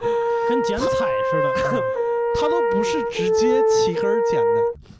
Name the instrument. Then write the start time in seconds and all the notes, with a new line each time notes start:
horn
0.01 A#4
0.79 C5
1.95 A#4
3.15 A4
3.93 A#4